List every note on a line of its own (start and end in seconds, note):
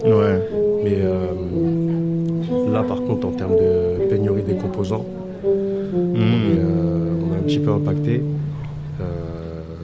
0.00 0.49 A3
0.51 1.00 G#3
1.00 1.49 F#3
1.52 2.48 E3
2.48 3.46 B3
3.47 3.96 A3
3.97 4.45 G3
4.45 5.42 F#3
5.42 5.91 G3
5.91 6.40 F3
6.42 7.40 E3
7.40 8.38 D3